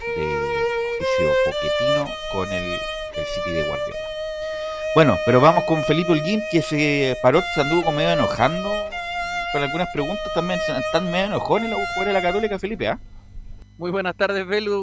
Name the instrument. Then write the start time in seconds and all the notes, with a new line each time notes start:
violin
0.00 A#4
0.99 C5
1.51 D5
2.06 D#5
3.13 D5
3.91 D#5
7.32 F5
7.83 D5
8.36 D#5
8.91 F5
9.96 D#5
11.53 F5